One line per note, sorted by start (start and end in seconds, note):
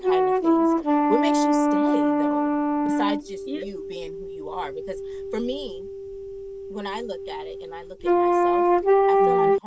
0.00 0.40 F#4
0.40 0.80 E4
0.81 3.20 D4
3.20 8.00 G4
8.00 8.80 F4
8.81 9.58 G4